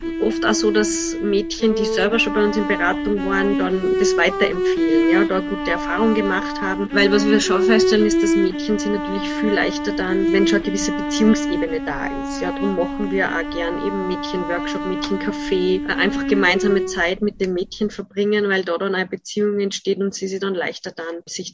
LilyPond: \new Staff \with { instrumentName = "viola" } { \time 4/4 \tempo 4 = 113 e'2. a4 | d'2 cis'4 fis'4 | g'8 fis'8 e'4 d'2~ | d'4 cis'4 fis'4 e'4 |
d'2. e'4 | d'2 cis'2~ | cis'4 d'2.~ | d'2 cis'4 fis'4 | }